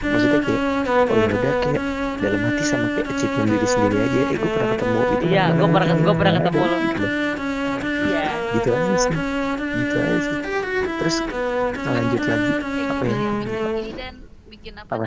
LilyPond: \new Staff \with { instrumentName = "cello" } { \time 4/4 \tempo 4 = 138 d'4 cis'4 b8 a8 b4 | cis'4 d'2 cis'4 | b4 cis'4 a4 b4 | e2. e'4 |
d'4 cis'4 d'4 ais4 | b4 cis'4 d'2 | g'8 fis'8 e'4 b4 cis'4 | d'4 cis'4 gis4 a4 | }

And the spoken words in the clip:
Maksudnya kayak oh ya udah kayak dalam hati sama kayak achievement diri sendiri aja. Eh gue pernah ketemu gitu Iya, kan. gua pernah- gua pernah ketemu lo. gitu. Rahasia. Gitu aja sih. Gitu Hmm. aja sih. Terus Cuman lanjut lagi kayak Apa gitu ya? yang bikin ini dan bikin apa Apa?